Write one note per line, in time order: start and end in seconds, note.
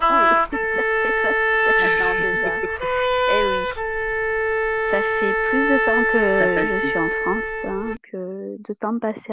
0.00 0.45 E4
0.52 2.80 A4
2.80 3.74 B4
3.75 7.97 A4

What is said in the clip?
Oui, ça fait 21 ans déjà. Eh oui, ça fait plus de temps que je suis en France hein, que de temps passé